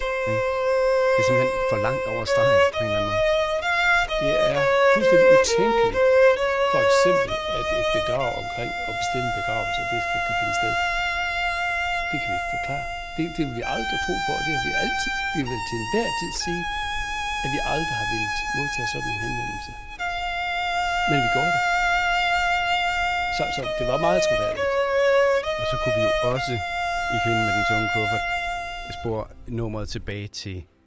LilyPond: \new Staff \with { instrumentName = "violin" } { \time 4/4 \tempo 4 = 66 c''2~ c''8 cis''8 dis''4 | f''8 dis''8 cis''8 c''8 ais'8 c''8 cis''4 | dis''4 f''2.~ | f''2. g''4~ |
g''4 ais''4 gis''2~ | gis''2 f''2~ | f''2 dis''4 cis''4 | dis''4 f''2. | }